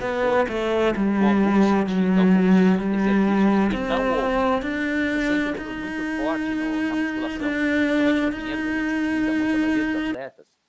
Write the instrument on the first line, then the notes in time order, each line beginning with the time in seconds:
cello
0.00 B3
0.48 A3
0.96 G3
1.86 F#3
2.79 G3
3.72 C4
4.62 D4
5.57 D#4
7.40 D4
8.32 D#4